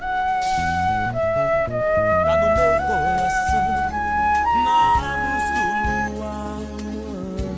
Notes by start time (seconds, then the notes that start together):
0.00 F#5
1.12 E5
1.69 D#5
2.23 E5
2.78 F#5
3.91 G#5
4.44 A#5
5.01 G#5